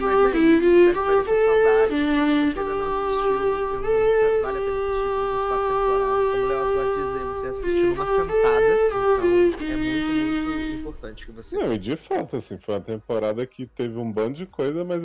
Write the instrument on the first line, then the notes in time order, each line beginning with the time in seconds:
viola
0.00 G4
0.32 E4
0.61 F4
0.94 G4
1.26 A4
1.89 D4
2.55 G4
3.83 A4
4.44 G4
7.63 F4
7.96 G4
8.28 A4
8.91 G4
9.21 F4
9.60 D#4